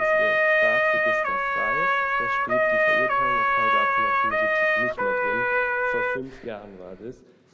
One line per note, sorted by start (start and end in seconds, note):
0.00 1.24 D#5
1.24 2.47 C#5
2.49 3.08 D#5
3.08 4.30 C#5
4.30 4.92 D#5
4.97 6.21 B4